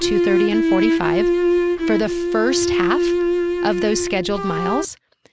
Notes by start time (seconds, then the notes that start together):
0.00 F4
0.50 E4
1.00 F4
1.78 E4
2.03 F4
4.34 G4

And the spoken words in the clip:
230 and 45, for the first half of those scheduled miles